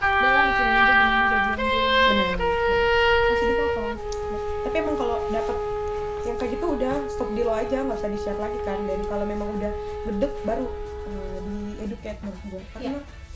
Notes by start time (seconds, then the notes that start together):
0.01 G4
1.57 C5
2.39 A#4
3.95 G#4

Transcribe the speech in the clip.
Udah lah mikirin aja gimana gajian gue nanti. bener Masih dipotong. tapi emang kalau dapat yang kayak gitu udah stop di lo aja nggak usah di share lagi kan dan kalau memang udah gedek baru eh, di educate menurut gue karena